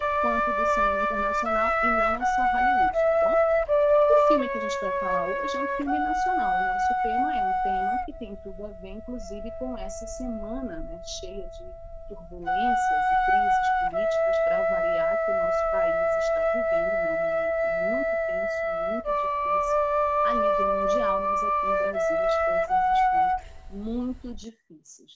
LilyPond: \new Staff \with { instrumentName = "flute" } { \time 4/4 \tempo 4 = 82 d''2 e''4 fis''4 | e''4 d''4 cis''2 | fis''2. e''4~ | e''1~ |
e''4 fis''2 e''4~ | e''1~ | e''2 d''2~ | d''2 e''4 fis''4 | }